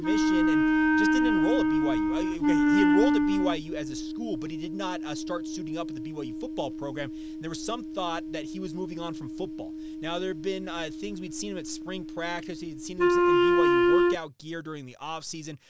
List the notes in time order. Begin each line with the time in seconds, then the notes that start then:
0.00 D#4
2.39 D4
3.57 D#4
12.97 F4